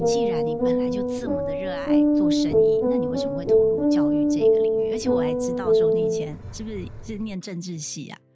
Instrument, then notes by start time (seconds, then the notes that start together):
tuba
0.00 A#3
0.59 B3
1.26 C#4
1.86 D4
2.51 A3
2.81 B3
3.13 C#4
3.47 A3
3.77 D4
4.39 A3
5.05 B3
5.64 A3